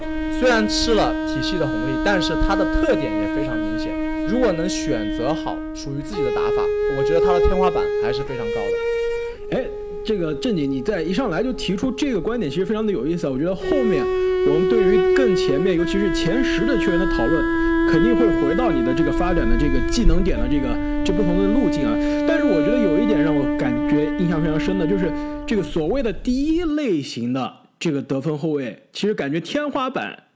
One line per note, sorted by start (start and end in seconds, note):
0.00 6.12 D#4
6.12 8.26 G#4
8.27 9.33 A#4
9.33 13.61 G#4
13.61 15.75 F#4
15.77 20.32 E4
20.34 25.70 D4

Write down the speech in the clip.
虽然吃了体系的红利，但是他的特点也非常明显。如果能选择好属于自己的打法，我觉得他的天花板还是非常高的。哎，这个正经，你在一上来就提出这个观点，其实非常的有意思。我觉得后面我们对于更前面，尤其是前十的球员的讨论。肯定会回到你的这个发展的这个技能点的这个这不同的路径啊，但是我觉得有一点让我感觉印象非常深的，就是这个所谓的第一类型的这个得分后卫，其实感觉天花板